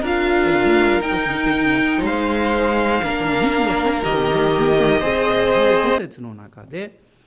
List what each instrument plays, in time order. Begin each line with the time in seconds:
0.00 cello D4, viola F4, violin A#4 F5
1.00 cello D#4, viola D#4, violin G5
2.01 cello G#3, violin C5 F5
3.02 cello A#3, viola D4, violin A#4
4.03 cello D#3, viola G4, violin D#5
5.00 cello C4, viola G#4, violin C5